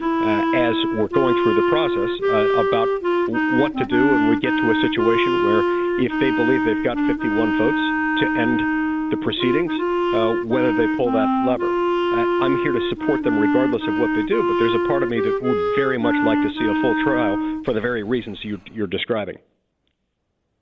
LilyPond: \new Staff \with { instrumentName = "clarinet" } { \time 4/4 \tempo 4 = 109 e'2 f'2 | g'4. f'8 dis'8. c'16 d'4 | dis'4 f'2 dis'4~ | dis'8 d'8 dis'2.~ |
dis'4 f'8 dis'16 f'4~ f'16 dis'4 | c'4 f'2~ f'8 dis'8 | d'4 dis'4 f'4. g'8 | gis'4 d'4 dis'2 | }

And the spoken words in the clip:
uh, as we're going through the process uh, about what to do, and we get to a situation where if they believe they've got 51 votes to end the proceedings, uh, whether they pull that lever. Uh, I'm here to support them regardless of what they do, but there's a part of me that would very much like to see a full trial for the very reasons you, you're describing.